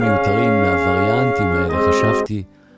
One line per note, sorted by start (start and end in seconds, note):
0.00 1.68 C#4
0.00 1.69 C#4
0.00 1.97 G#4
0.00 1.68 F5
1.68 2.26 G#3
1.68 2.26 C4
1.68 2.24 D#5
1.97 2.25 F#4